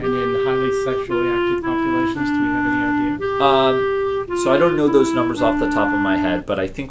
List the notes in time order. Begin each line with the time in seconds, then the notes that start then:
0.01 G4
1.08 F4
1.61 E4
2.14 D4
3.19 G4
4.27 F4
4.84 E4
5.35 D4